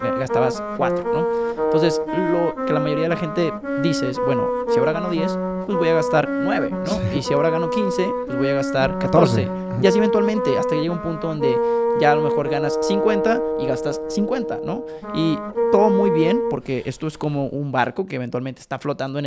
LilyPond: \new Staff \with { instrumentName = "bassoon" } { \time 4/4 \tempo 4 = 116 c'8 ais8 gis8 f8 ais4 dis4 | dis'4 c'4 gis4 cis'4 | b4 ais8 gis8 fis4 b4 | cis'4 fis4 b2 |
cis'4 fis2 ais4 | b4 gis4 ais2 | dis1~ | dis4 gis4 ais2 | }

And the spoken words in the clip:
gastabas 4, ¿no? Entonces, lo que la mayoría de la gente dice es, bueno, si ahora gano 10, pues voy a gastar 9, ¿no? Y si ahora gano 15, pues voy a gastar 14. 14. Y así eventualmente, hasta que llega un punto donde ya a lo mejor ganas 50 y gastas 50, ¿no? Y todo muy bien, porque esto es como un barco que eventualmente está flotando en